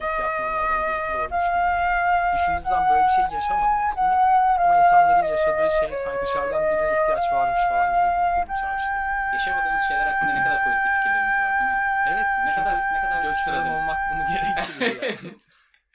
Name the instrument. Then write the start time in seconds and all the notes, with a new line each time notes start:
flute
0.00 D#5
1.30 F5
2.62 F#5
3.28 G#5
3.94 F#5
4.57 F5
5.21 D#5
5.89 C#5
6.52 D#5
7.15 F5
8.47 G5